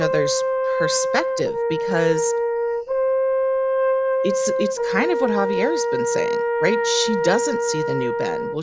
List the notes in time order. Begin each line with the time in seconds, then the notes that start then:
0.00 C5
1.45 A#4
2.87 C5
4.77 A#4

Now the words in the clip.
other's perspective because it's it's kind of what Javier's been saying, right? She doesn't see the new Ben. Well,